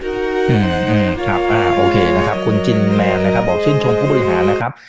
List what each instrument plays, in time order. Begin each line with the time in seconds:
0.00 cello D#4, viola F#4, violin A#4 F#5
0.61 viola D#4, violin C5
1.13 cello A#3, viola F4, violin C#5 F5
1.75 cello G#3
2.29 cello F#3, viola A#4, violin D#5
2.90 violin C5
3.18 violin A#4
3.45 cello G#3, viola G#4, violin C5
4.05 viola F#4